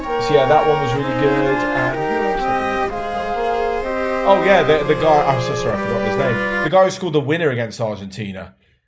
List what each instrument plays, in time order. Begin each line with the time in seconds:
0.00 bassoon A#3, cello A#4, viola C#5, flute G5
0.97 bassoon C4, cello D#4, viola C5, flute G#5
1.44 bassoon D4, cello F4
1.91 bassoon D#4, cello G4, viola A#4, flute G5
2.38 bassoon C4, viola D#5
2.86 bassoon G#3, cello G#4, viola C5, flute F5
3.34 bassoon A#3
3.81 bassoon C4, cello G4, flute D#5
4.76 bassoon F3, cello G#4, flute D5
5.72 bassoon G3, cello G4, viola B4
6.22 cello F4